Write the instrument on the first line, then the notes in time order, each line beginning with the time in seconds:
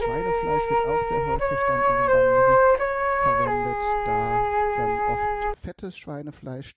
flute
0.00 A#4
1.39 C#5
2.08 C5
2.78 C#5
3.46 G#4